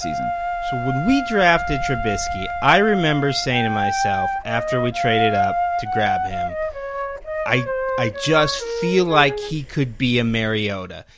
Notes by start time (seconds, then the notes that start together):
0.00 F5
3.49 G5
4.43 D#5
4.90 F5
5.82 F#5
6.29 F5
6.48 D#5
6.72 C#5
7.24 D#5
7.45 C#5
7.65 C5
8.12 C#5
8.59 A#4
9.08 G#4